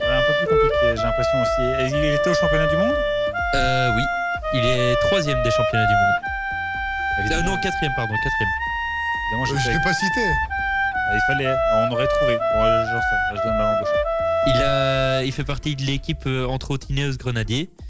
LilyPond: \new Staff \with { instrumentName = "clarinet" } { \time 4/4 \tempo 4 = 126 d''4 a'8 d''8 e''2 | d''2. f''4~ | f''4~ f''16 dis''8. d''4 dis''4 | f''4 g''2.~ |
g''4 a''4 ais''2 | g''4 a''4 g''4 fis''4 | e''4 d''4 e''4 fis''4 | e''4 d''8 e''2~ e''8 | }